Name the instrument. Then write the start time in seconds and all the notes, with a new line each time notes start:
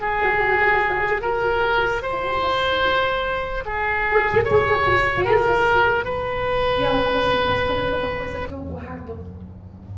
oboe
0.00 G#4
1.21 A#4
2.02 C5
3.65 G#4
4.44 C#5
5.24 A#4
6.04 B4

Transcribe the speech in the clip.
Eu falei, mas de onde vem tanta tristeza assim? Por que tanta tristeza assim? E ela falou assim, pastora, tem uma coisa que eu guardo